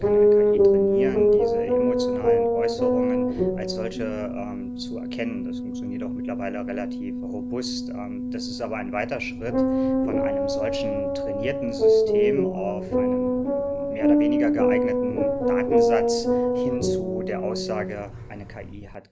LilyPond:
\new Staff \with { instrumentName = "tuba" } { \time 4/4 \tempo 4 = 107 gis4 g4 gis8 ais8 b4 | ais4 b4 fis4 b4~ | b1~ | b1~ |
b4 c'4 cis'2~ | cis'4 a8 gis8 fis4 b4 | cis'4 d'4 b4 cis'8 b8 | ais4 b4 fis2 | }